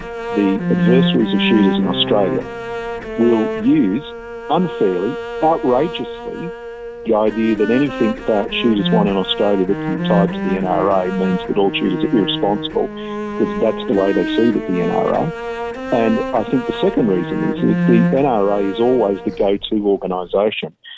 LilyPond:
\new Staff \with { instrumentName = "cello" } { \time 4/4 \tempo 4 = 99 ais4 f4 g4 c4 | ais4 a4 ais2~ | ais1 | dis'8 d'8 c'8 ais8 gis8 f8 ais4 |
dis8 f8 g8 dis8 ais4 dis4~ | dis4 gis2 dis'4 | a4 ais4 c'4 ais4 | dis4 f4 ais2 | }